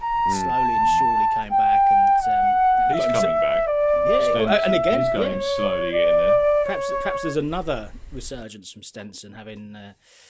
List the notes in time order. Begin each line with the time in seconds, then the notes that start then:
0.00 A#5
0.33 A5
1.49 G5
2.21 F#5
2.93 E5
3.67 D5
4.44 E5
5.20 C#5
5.91 D5
6.64 C#5